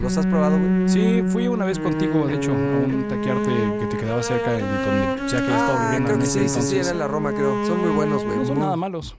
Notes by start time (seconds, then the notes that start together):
0.01 F#3
1.72 D#3
2.31 C#3
2.91 G#3
4.04 A#3
4.60 C4
5.18 C#4
5.77 C#3
6.91 G#3